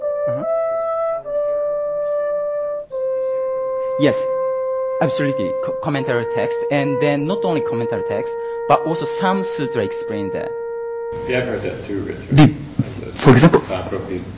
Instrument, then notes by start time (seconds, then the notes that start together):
horn
0.00 D5
0.40 E5
1.24 D5
2.90 C5
5.94 A#4
6.75 B4
7.17 A#4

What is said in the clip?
Uh-huh. is commentarial understanding? Is that what you said? You say according to Yes, absolutely. Co- commentary text, and then not only commentary text, but also some sutra explain that. Yeah, I've heard that too, Richard. The- for example- Sankara